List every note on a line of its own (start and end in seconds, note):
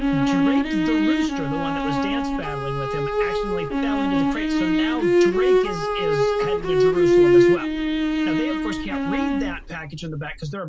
0.00 0.64 C#4
0.64 1.28 D#4
1.28 2.41 C#4
2.42 3.70 G#4
3.70 4.35 C#4
4.35 4.99 D#4
5.00 5.32 F4
5.32 5.64 F#4
5.64 6.61 G#4
6.63 6.94 F#4
6.94 7.58 F4
7.58 8.87 D#4
8.88 9.53 C#4